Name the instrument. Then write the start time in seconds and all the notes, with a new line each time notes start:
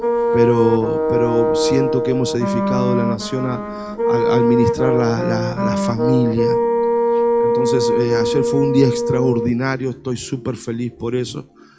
bassoon
0.00 A#3
0.80 D#3
2.38 G3
3.18 G#3
3.97 A#3
4.75 D#3
5.15 F3
5.54 G3
5.96 D#3
6.34 A#3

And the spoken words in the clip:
pero, pero siento que hemos edificado la nación a, administrar la, la, familia. Entonces, eh, ayer fue un día extraordinario, estoy súper feliz por eso,